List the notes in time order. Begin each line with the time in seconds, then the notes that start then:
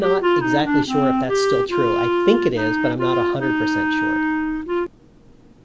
0.01 G4
0.21 F4
0.41 D#4
0.63 D4
0.86 C4
1.27 G4
1.68 F4
2.53 D#4
2.97 F4
3.37 D#4
4.65 F4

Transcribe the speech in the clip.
not exactly sure if that's still true. I think it is, but I'm not 100% sure.